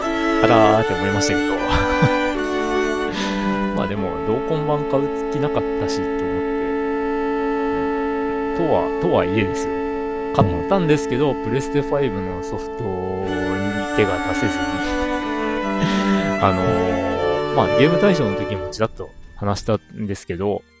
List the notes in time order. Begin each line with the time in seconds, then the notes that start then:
0.00 C#4 E4 A4 E5
0.79 D4 F#5
1.57 B3 B4 G5
2.34 A3 F#4 F#5
3.13 G3 B4 E5
3.91 A3 C#4 A4
13.26 D4 F#5
14.06 C#4
14.82 B3 B4
15.24 A3
15.61 G3 E5
16.38 A3 C#4 A4
17.16 D3 F#4 D5